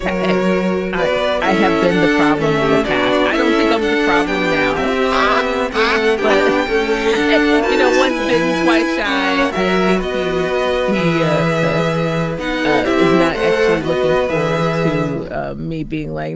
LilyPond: <<
  \new Staff \with { instrumentName = "violin" } { \time 4/4 \tempo 4 = 126 cis''2 d''4 e''4 | fis''4 e''4 d''4 e''4 | fis''4 g''4 e''2 | fis''4 g''2 fis''4 |
a''4 gis''2 fis''4 | e''4 dis''2 e''4~ | e''2 fis''4 e''4 | fis''4 dis''4 e''2 | }
  \new Staff \with { instrumentName = "violin" } { \time 4/4 ais'2 b'4 a'4~ | a'4. g'8 fis'4 a'4~ | a'4 g'2. | a'4 g'4 a'2 |
b'2. cis''4 | ais'4 b'2.~ | b'2~ b'8 a'8 g'4 | c''4 b'2. | }
  \new Staff \with { instrumentName = "viola" } { \time 4/4 fis'2. e'4 | d'4 cis'4 d'4 e'4 | d'2 c'2~ | c'4 d'4 a4 d'4 |
fis'4 e'2 cis'4 | fis'2. gis'4~ | gis'2 dis'4 e'4 | a'4 fis'4 gis'2 | }
  \new Staff \with { instrumentName = "cello" } { \time 4/4 fis2 b4 cis'4 | d'4 a4 b4 cis'4 | d'4 b4 c'4 b4 | a4 b4 cis'4 d'4 |
dis'4 e'2 ais4 | fis4 b2 e4~ | e2 b4 c'4 | a4 b4 e2 | }
>>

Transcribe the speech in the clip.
had I, I have been the problem in the past. I don't think I'm the problem now. but you know, once bitten, honest. twice shy. I think he's he uh uh is not actually looking forward to uh me being like